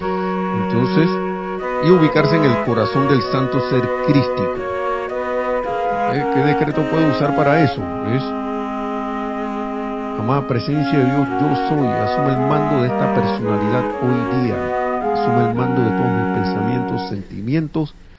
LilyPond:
<<
  \new Staff \with { instrumentName = "flute" } { \time 4/4 \tempo 4 = 112 cis''2. dis''4 | e''4 cis''4 dis''2~ | dis''8 cis''4 dis''4 f''4 fis''8~ | fis''8 dis''4 f''4 dis''4.~ |
dis''1 | f''4 fis''4 dis''4 e''4 | dis''8 cis''8 b'4 cis''4 dis''4 | f''4 fis''2. | }
  \new Staff \with { instrumentName = "saxophone" } { \time 4/4 ais'2. b'4~ | b'4 cis''4. b'4.~ | b'8 cis''4 b'2 ais'8~ | ais'8 gis'2.~ gis'8~ |
gis'1~ | gis'4 fis'2 gis'4 | ais'4 gis'4. fis'4. | gis'4 ais'2. | }
  \new Staff \with { instrumentName = "clarinet" } { \time 4/4 fis'1 | gis'4 fis'2.~ | fis'2~ fis'8 gis'4 cis'8~ | cis'8 dis'4 cis'4 c'4.~ |
c'1 | cis'2 b2 | ais4 dis'4 cis'4 b4~ | b4 cis'2. | }
  \new Staff \with { instrumentName = "cello" } { \time 4/4 fis2. b8 ais8 | gis4 ais4 b2~ | b8 ais4 b4 ais8 gis8 ais8~ | ais8 c'4 cis'4 gis4.~ |
gis1 | cis'4 ais4 b4 gis4 | g4 gis4 ais4 b4 | gis4 fis2. | }
>>